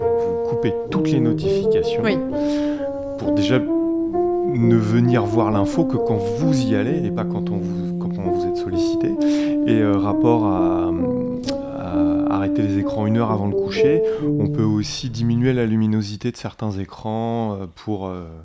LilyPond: \new Staff \with { instrumentName = "tuba" } { \time 4/4 \tempo 4 = 131 ais2 dis4 g8 a8 | ais8 c'8 d'4 cis'4 d'4 | e'4 f'4 f4 f'8 e'8 | d'8 c'8 ais4 c'4 f4~ |
f2 f'4 e'4 | d'2 dis'4 e'4 | b4 cis'4 d'2 | cis'4 fis8 g8 a4 d4 | }